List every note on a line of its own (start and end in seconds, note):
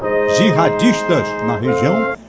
0.00 1.62 G#3
0.00 1.61 D#4
0.00 0.54 C5
0.00 0.55 D#5
0.54 1.61 G#4
0.54 1.62 C5
1.61 2.15 A3
1.61 2.15 C4
1.61 2.15 C5
1.61 2.15 F5